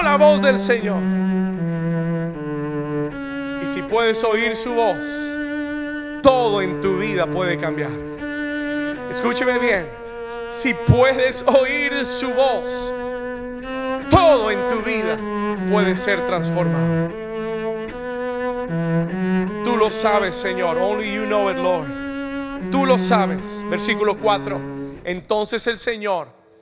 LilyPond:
\new Staff \with { instrumentName = "cello" } { \time 4/4 \tempo 4 = 77 g4 fis4 e4 d4 | cis'4 a4 d'2 | d2~ d8 d'4 b8~ | b8 ais2 b4.~ |
b4. c'8 cis'8 b8 a8 gis8 | fis8 b8 e4 a4 b4 | e8 fis8 gis8 a8 b4 c'4 | cis'4 fis4 gis4 cis4 | }